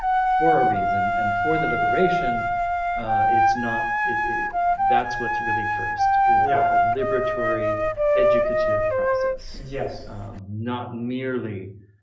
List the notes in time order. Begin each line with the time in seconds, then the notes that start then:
0.00 F#5
0.73 F5
3.06 G5
3.53 G#5
4.52 F5
4.77 G5
5.03 G#5
5.98 G5
6.47 F5
6.97 D#5
7.96 D5
8.42 D#5
8.90 C5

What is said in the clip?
for a reason and for the liberation. Uh, it's not it, it, that's what's really first is Yeah. a liberatory educative process, yes. um, not merely